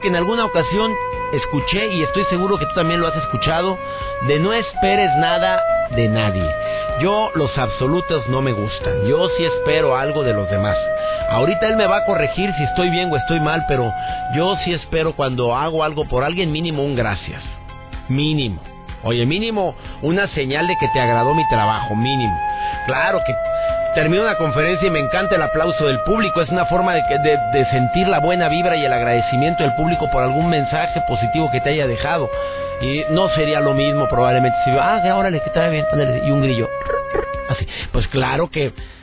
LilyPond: \new Staff \with { instrumentName = "flute" } { \time 4/4 \tempo 4 = 51 b'4. cis''8 dis''4 cis''4 | fis''8 e''8 dis''4 cis''4. b'8~ | b'8 dis''4 e''4 fis''4.~ | fis''8 gis''2.~ gis''8~ |
gis''4. a''4 gis''4 e''8~ | e''8 dis''2 f''4.~ | f''2. cis''4 | dis''4 f''4 dis''4 cis''4 | }